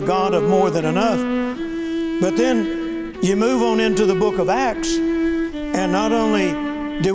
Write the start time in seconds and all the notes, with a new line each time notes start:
0.00 G#3
0.82 B3
1.56 E4
3.14 F#4
4.74 E4
5.52 D4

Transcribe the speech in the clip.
God of more than enough. But then you move on into the book of Acts, and not only do